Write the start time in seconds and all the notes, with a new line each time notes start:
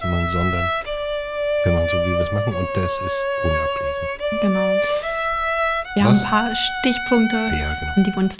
0.00 E5
0.85 D5
2.52 C#5
4.19 D5
5.02 E5
5.84 F#5